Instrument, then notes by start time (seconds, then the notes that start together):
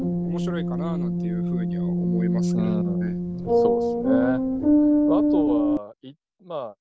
tuba
0.00 F3
3.46 A#3
4.03 C4
4.62 D4